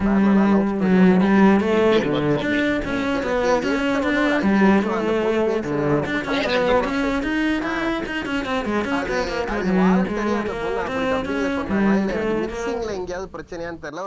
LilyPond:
\new Staff \with { instrumentName = "cello" } { \time 4/4 \tempo 4 = 149 g2 fis4 g4 | a4 d4 d'4 cis'4 | b4 cis'4 d'4 g4 | a2 d4 d'8 cis'8 |
b4 cis'4 dis'4 e'4 | dis'8 cis'8 c'8 gis8 cis'8 b8 ais8 gis8 | fis4 gis4 ais4 c'4 | cis'4 g4 a4 ais4 | }